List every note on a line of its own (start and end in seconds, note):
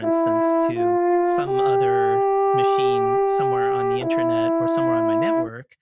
0.02 0.74 E4
0.74 1.46 F4
1.46 4.01 G4
4.01 5.48 E4